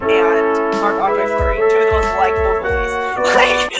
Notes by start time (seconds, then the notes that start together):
0.00 A3 C#4 E4 A4
1.03 G#3 E4 B4 E5
1.55 A3 A4 C#5
2.61 A#3 F#4 F#5
3.15 B3 B4 D5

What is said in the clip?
and Marc Andre Fleury, two of the most likable goalies. like,